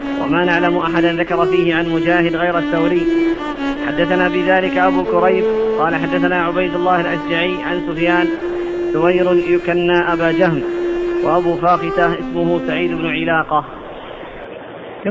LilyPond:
\new Staff \with { instrumentName = "viola" } { \time 4/4 \tempo 4 = 143 cis'4 d'4 e'4 fis'4 | e'2 d'4 e'4 | d'8 cis'8 d'2 cis'4 | a2 cis'4 d'4~ |
d'2. e'4 | f'1 | e'4 f'2. | g'4 c'2. | }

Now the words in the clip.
وما نعلم أحدا ذكر فيه عن مجاهد غير الثوري. حدثنا بذلك أبو كريب قال حدثنا عبيد الله الأشجعي عن سفيان ثوير يكنى أبا جهم وأبو فاختة اسمه سعيد بن علاقة. ثم